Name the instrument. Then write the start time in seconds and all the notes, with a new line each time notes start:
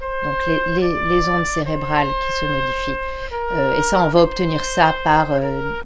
oboe
0.00 C5
0.81 D5
1.64 C5
3.31 A#4
4.16 C5
5.41 A#4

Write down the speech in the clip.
donc les, les- les ondes cérébrales qui se modifient. Euh, et ça, on va obtenir ça par euh,